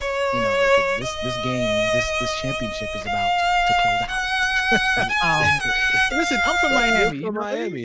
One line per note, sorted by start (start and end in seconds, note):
0.00 1.01 C#5
1.01 3.04 D#5
3.06 4.07 F5
4.07 5.08 F#5
5.08 5.59 G#5
5.59 6.10 F#5
6.10 7.12 F5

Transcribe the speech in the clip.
you know, this this game this this championship is about to close out um listen i'm from miami You're you from know, Miami.